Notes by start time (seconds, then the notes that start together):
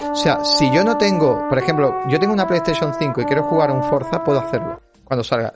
0.00 D4
1.59 F#4
2.37 E4
3.20 D4
3.99 E4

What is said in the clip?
O sea, si yo no tengo, por ejemplo, yo tengo una PlayStation 5 y quiero jugar a un Forza, puedo hacerlo cuando salga.